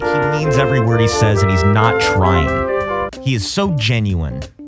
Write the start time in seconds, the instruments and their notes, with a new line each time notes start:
0.00 tuba A#3, trombone D4, horn F4, trumpet A#4
0.41 tuba A3, trombone C4, trumpet C5
0.89 tuba A#3, trombone A#3, trumpet D5
1.11 tuba A3, trombone D4
1.31 tuba G3, trombone G4, horn A#4, trumpet E5
1.76 tuba A3, trombone C4, horn A4, trumpet F5
1.98 tuba B3, trombone D4
2.22 tuba C4, trombone E4, horn G4, trumpet E5
2.32 trombone F4
2.42 trombone G4, horn C5
2.67 tuba G3, trumpet D5
2.87 trombone F4, horn B4